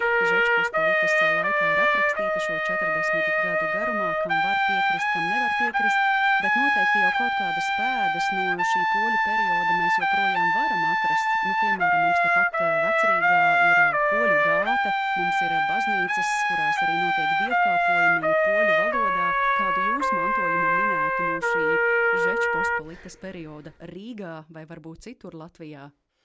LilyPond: \new Staff \with { instrumentName = "trumpet" } { \time 4/4 \tempo 4 = 84 ais'4 dis''4 d''4 dis''4~ | dis''2 g''4 gis''4 | g''4 gis''4 g''2 | a''2 g''8 a''4.~ |
a''8 f''4 e''4 f''4 d''8~ | d''8 g''2 gis''4 g''8~ | g''8 f''4 dis''4 cis''4. | c''2 ais'2 | }